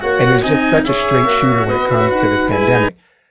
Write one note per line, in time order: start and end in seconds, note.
0.00 0.43 A#3
0.00 0.41 F#4
0.00 0.41 C#5
0.00 0.42 F#5
0.41 0.85 C4
0.41 0.85 D#4
0.41 0.83 D#5
0.41 0.83 G#5
0.84 1.24 C#4
0.84 1.24 G#4
0.84 1.68 C#5
0.84 1.67 E5
1.24 1.65 A#3
1.24 2.49 F#4
1.67 1.87 B3
1.67 2.89 B4
1.67 1.89 D#5
1.89 2.11 C#4
1.89 2.09 E5
2.09 2.50 D#4
2.09 2.50 F#5
2.50 2.89 G#3
2.50 2.71 E4
2.50 2.89 G#5
2.71 2.89 D#4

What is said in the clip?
and is just such a straight shooter when it comes to this pandemic.